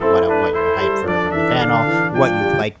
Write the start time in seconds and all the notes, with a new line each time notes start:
0.00 A3 C4 E4 A4
0.28 D4 B4
0.52 E4 A4 C5
0.78 G3
1.04 F3 D4 D5
1.31 E3 E5
1.60 D3 F5
1.86 E3
2.13 F3 F4 G5
2.38 G3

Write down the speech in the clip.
what what you're hyped for from the panel, what you'd like